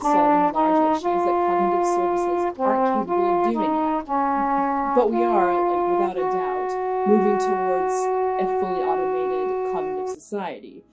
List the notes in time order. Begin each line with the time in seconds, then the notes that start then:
0.02 D4
0.52 D#4
0.99 F4
2.55 C4
3.05 F4
3.52 D#4
4.04 C#4
5.08 F4
6.11 F#4